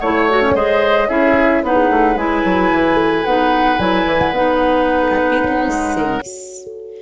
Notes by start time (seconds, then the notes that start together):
0.00 A3 E4 C#5
0.30 F#4
0.41 C#4
0.54 G#3 G#4 C5 D#5
1.07 C#4 E4 G#4 E5
1.62 B3 D#4 B4 F#5
1.90 A3
2.15 G#3 E4 G#5
2.44 F#3
2.71 E3
3.24 B3 D#4 F#5
3.78 F#3 E4 G#5
4.05 E3
4.31 B3 D#4 F#5
5.66 G#3
5.96 A#4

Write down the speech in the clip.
6